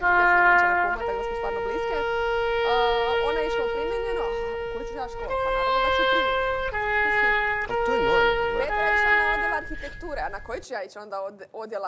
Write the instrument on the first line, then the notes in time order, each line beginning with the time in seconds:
oboe
0.00 F4
0.99 A#4
5.29 C5
6.72 G#4
7.69 A#4
8.68 G#4